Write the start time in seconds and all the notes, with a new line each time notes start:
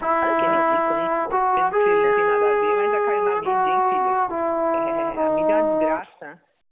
0.01 E4
1.31 F#4
1.72 G#4
3.45 F#4
4.29 E4
5.14 D#4